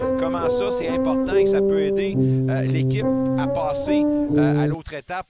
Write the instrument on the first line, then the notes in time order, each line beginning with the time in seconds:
tuba
0.00 C4
0.41 B3
0.86 C4
1.30 G3
2.13 C3
3.01 C4
3.44 C#4
3.86 D4
4.29 D3